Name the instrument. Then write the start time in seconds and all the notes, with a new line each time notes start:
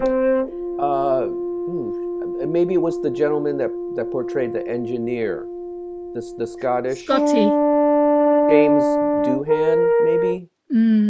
horn
0.00 C4
0.47 F4
7.11 D4
9.46 A#4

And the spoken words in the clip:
Uh, ooh, maybe it was the gentleman that that portrayed the engineer the the Scottish Scotty James Doohan, maybe, mm.